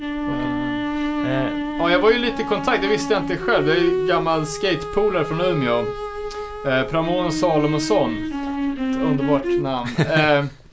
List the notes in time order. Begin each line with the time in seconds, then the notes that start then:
0.00 D4
2.05 C#4
3.39 F#4
4.29 G#4
7.00 D#4
8.31 C#4
8.77 C4
9.19 C#4
9.44 F4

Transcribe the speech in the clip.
okej. Eh, Eh, Ja, jag var ju lite i kontakt, det visste jag inte själv. Det är ju gammal skatepolare från Umeå. Eh, Pramon Salomonsson. Ett underbart namn. Eh,